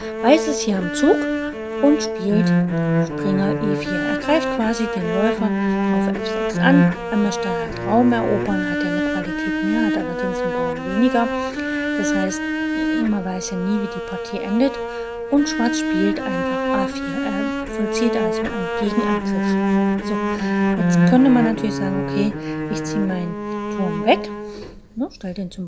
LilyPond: \new Staff \with { instrumentName = "cello" } { \time 4/4 \tempo 4 = 78 a4 d'4 a4 f8 e8 | d4 d'8 c'8 ais8 a8 g4 | a8 f8 ais4 ais,4 d'4 | dis'4 b4 c'4 d'4 |
dis'4 ais2. | dis'4 c'4 cis'4 a4 | ais8 gis8 g4 gis8 g8 f8 dis8 | cis4 dis4 gis2 | }